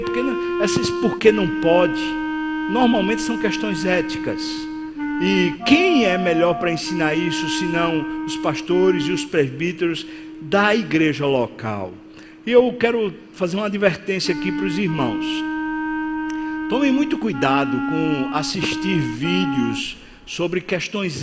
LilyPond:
\new Staff \with { instrumentName = "clarinet" } { \time 4/4 \tempo 4 = 97 f'2 dis'2~ | dis'1 | d'4 ais2 dis'4~ | dis'2 d'4 dis'4~ |
dis'1~ | dis'2. d'4 | dis'1 | cis'2 dis'4 cis'4 | }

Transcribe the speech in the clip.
Por que não... Essas por que não pode, normalmente são questões éticas. E quem é melhor para ensinar isso senão os pastores e os presbíteros da igreja local? E eu quero fazer uma advertência aqui para os irmãos. Tomem muito cuidado com assistir vídeos sobre questões